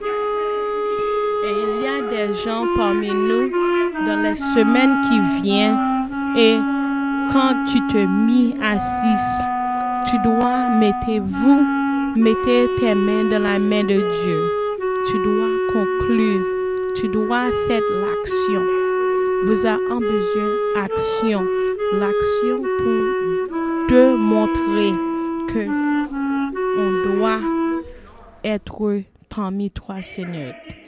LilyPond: \new Staff \with { instrumentName = "clarinet" } { \time 4/4 \tempo 4 = 69 gis'2. f'8 fis'8 | f'8 dis'8 cis'4~ cis'16 c'8. cis'4~ | cis'2 b2~ | b4 cis'4 fis'2 |
gis'4 fis'2. | gis'4 fis'2 gis'4 | a'8 fis'8 gis'4 fis'4 e'4~ | e'4. d'8 cis'8 fis'4 e'8 | }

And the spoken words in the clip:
Et il y a des gens parmi nous dans les semaines qui viennent et quand tu te mis assis, tu dois mettre vous, mettez tes mains dans la main de Dieu. Tu dois conclure. Tu dois faire l'action. Vous avez besoin d'action. L'action pour de montrer que on doit être parmi trois seigneurs.